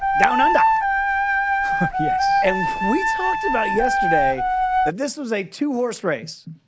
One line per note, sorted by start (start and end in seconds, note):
0.00 0.27 G5
0.28 0.81 A5
0.81 1.90 G5
1.91 2.17 F#5
2.17 2.43 G5
2.43 3.78 A5
3.78 4.33 G5
4.35 4.90 F#5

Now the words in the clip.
down under. Oh, yes. And we talked about yesterday that this was a two horse race.